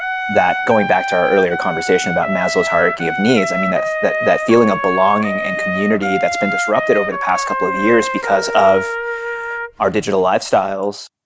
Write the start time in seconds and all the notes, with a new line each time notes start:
0.00 F#5
0.70 G5
1.49 F#5
2.22 E5
2.99 F#5
3.35 E5
3.74 D#5
4.49 C#5
5.23 D#5
6.01 F5
6.73 D#5
7.10 C#5
7.48 C5
8.22 A#4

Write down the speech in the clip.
that going back to our earlier conversation about Maslow's hierarchy of needs, I mean that that that feeling of belonging and community that's been disrupted over the past couple of years because of our digital lifestyles